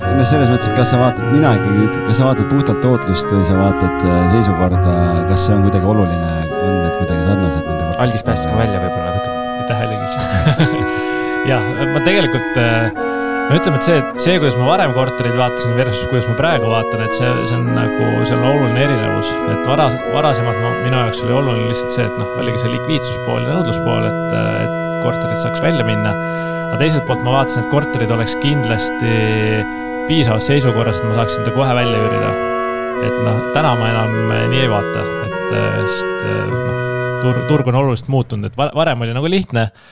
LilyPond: <<
  \new Staff \with { instrumentName = "clarinet" } { \time 4/4 \tempo 4 = 51 cis''4 ais'4 gis'2 | fis'4 cis''2 dis''4~ | dis''8 e''8 fis''4 gis''4 fis''8 e''8 | dis''2 cis''4 dis''4 |
e''2 dis''2 | e''2. fis''4~ | fis''2 dis''4 e''4 | dis''4 cis''2 dis''4 | }
  \new Staff \with { instrumentName = "trumpet" } { \time 4/4 fis'2~ fis'8 f'16 dis'16 f'4 | cis'4 fis'2.~ | fis'4 b'2 cis''4 | b'2 cis''4 gis'4~ |
gis'4 cis''4 b'2~ | b'1~ | b'2. cis''4 | b'2 ais'4 b'4 | }
  \new Staff \with { instrumentName = "clarinet" } { \time 4/4 ais8 b8 cis'4. gis8 cis'8 b8 | ais4. b8 cis'8 ais8 b4~ | b4 fis'4 e'8 dis'8 cis'4 | fis'2~ fis'8 e'8 dis'4 |
e'4 fis'2. | gis'2. dis'4~ | dis'2 gis'4 fis'4~ | fis'4 gis'4 fis'2 | }
  \new Staff \with { instrumentName = "tuba" } { \time 4/4 fis,8 gis,8 ais,8 b,8 cis4 cis,4 | fis,4 fis8 gis8 ais8 fis8 b4~ | b4 dis'4 e'4 ais4 | b2 ais4 c'4 |
cis'8 b8 ais4 b4 b,4 | e2. b4~ | b2. ais4 | b4 e4 fis4 b,4 | }
>>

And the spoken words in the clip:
no selles mõttes, et kas sa vaatad, mina ikkagi ütlen, kas sa vaatad puhtalt tootlust või sa vaatad äh, seisukorda, kas see on kuidagi oluline, on need kuidagi sarnased nende korterite? algis päästis ma välja võib-olla natuke nüüd. aitäh, Algis jah, ma tegelikult äh, no ütleme, et see, see, kuidas ma varem korterid vaatasin versus kuidas ma praegu vaatan, et see, see on nagu, seal on oluline erinevus. et varas, varasemalt ma, minu jaoks oli oluline lihtsalt see, et noh, oligi see likviidsuspool ja nõudluspool, et, et korterit saaks välja minna. aga teiselt poolt ma vaatasin, et korterid oleks kindlasti piisavas seisukorras, et ma saaksin ta kohe välja üürida. et noh, täna ma enam nii ei vaata, et sest noh, turg, turg on oluliselt muutunud, et varem oli nagu lihtne.